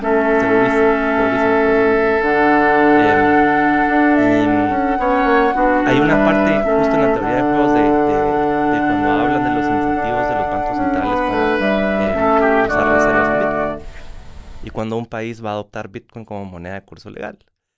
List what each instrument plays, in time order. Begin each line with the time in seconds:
0.00 bassoon A3, clarinet C#4, oboe A4, flute E5
2.21 bassoon D3, clarinet D4, flute F#5
3.88 bassoon D4
4.14 flute E5
4.44 flute F#5
4.69 bassoon C#4
4.97 bassoon B3, clarinet C#4, oboe C#5
5.24 bassoon A#3
5.54 bassoon B3, clarinet D4, oboe F#4
5.84 bassoon A3
6.06 bassoon G3, oboe B4, flute E5
6.62 bassoon A3, clarinet C#4, oboe A4
7.18 bassoon D3, clarinet D4, flute F#5
9.94 bassoon D4
10.75 bassoon C#4
11.01 bassoon B3, oboe B4
11.31 bassoon A3
11.58 bassoon G3, flute E5
12.12 bassoon A3, clarinet C#4, oboe A4
12.40 oboe G4
12.68 bassoon D3, clarinet A3, oboe F#4, flute D5